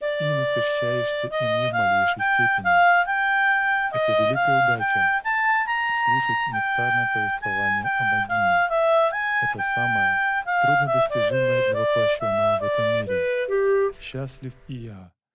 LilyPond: \new Staff \with { instrumentName = "clarinet" } { \time 4/4 \tempo 4 = 138 d''2. dis''4 | f''4 g''4 f''4 g''4~ | g''4 dis''4 f''4 g''4 | a''4 ais''2 g''4~ |
g''4 gis''4 g''4 f''4 | e''4 gis''4 g''2 | f''4 e''8 d''8 c''4 d''4 | e''4 d''4 b'4 g'4 | }